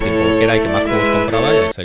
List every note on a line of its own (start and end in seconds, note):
0.00 0.44 A2
0.00 1.71 E4
0.00 0.86 A4
0.00 0.64 C#5
0.45 0.86 A3
0.66 0.86 D5
0.86 1.29 G#3
0.86 1.30 B4
0.86 1.29 E5
1.30 1.71 A3
1.30 1.71 A4
1.30 1.71 C#5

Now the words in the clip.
tiempo, porque era el que más juegos compraba y al ser